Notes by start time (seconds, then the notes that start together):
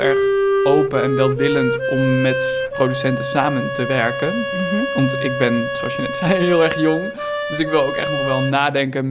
0.00 G4
0.90 G#4
1.35 A#4
1.78 C5
2.71 C#5
7.16 D5
7.63 C#5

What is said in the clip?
erg open en welwillend om met producenten samen te werken. Mhm. Want ik ben, zoals je net zei, heel erg jong. Dus ik wil ook echt nog wel nadenken